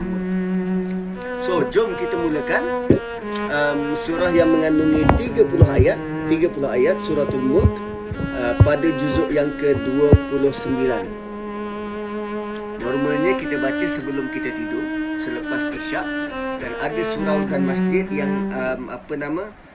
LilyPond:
\new Staff \with { instrumentName = "cello" } { \time 4/4 \tempo 4 = 103 fis2 b4 ais4 | b4 ais8 gis8 ais4 c'4 | cis'4 cis4 dis4 gis4~ | gis2 cis'4 c'4 |
cis'2 ais4 gis4~ | gis2 c'4 d'4 | dis'2~ dis'8 d'8 dis'8 d'8 | c'8 ais8 a8 g8 fis4 g4 | }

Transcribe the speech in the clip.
Mulk. So, jom kita mulakan um, surah yang mengandungi 30 ayat, 30 ayat suratul Mulk uh, pada juzuk yang ke-29. Normalnya kita baca sebelum kita tidur, selepas Isyak dan ada surau dan masjid yang um, apa nama